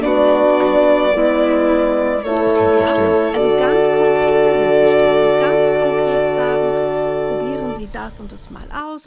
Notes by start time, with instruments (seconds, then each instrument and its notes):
0.00 bassoon B3, horn D4, violin F#4 D5
1.12 bassoon G#3, horn B3, violin E4
2.23 bassoon A3, horn E4, violin A4 C#5
3.34 bassoon D3, horn F#4, violin D5